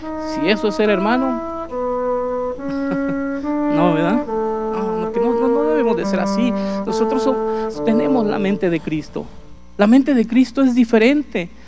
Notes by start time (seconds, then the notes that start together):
0.00 D#4
0.83 E4
1.68 B3
2.57 C#4
3.41 D4
4.25 A3
5.12 A#3
6.00 G3
6.85 A3
7.72 D3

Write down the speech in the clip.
si eso es ser hermano no verdad no, no, no, no, debemos de ser así. Nosotros tenemos la mente de Cristo. La mente de Cristo es diferente.